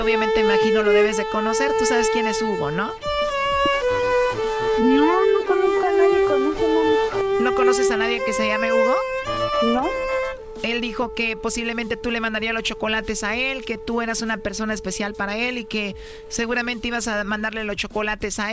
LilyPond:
\new Staff \with { instrumentName = "violin" } { \time 4/4 \tempo 4 = 110 a'4. gis'8 a'2~ | a'4. d''8 cis''4 b'4 | a'2 g'2 | a'4 g'2 c''4~ |
c''4 d''4 c''4 a'4~ | a'1~ | a'1~ | a'1 | }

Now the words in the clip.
obviamente imagino lo debes de conocer. Tú sabes quién es Hugo, ¿no? No, no conozco a nadie con ese nombre. ¿No conoces a nadie que se llame Hugo? No. Él dijo que posiblemente tú le mandarías los chocolates a él, que tú eras una persona especial para él y que seguramente ibas a mandarle los chocolates a